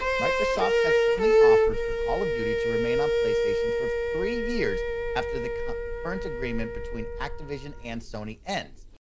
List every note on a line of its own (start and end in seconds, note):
0.00 0.59 C5
0.59 1.18 A#4
1.18 1.73 A4
1.73 7.90 A#4